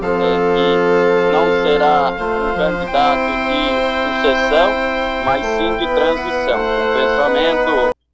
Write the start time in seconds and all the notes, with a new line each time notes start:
0.00 F3 C4 A4 F5
2.17 A3 F4 C5
2.54 F3
2.86 C4 E4 G5
5.41 A3
5.80 B3 B4
6.16 F#5
6.51 A3 C5
7.22 B3 D#4 B4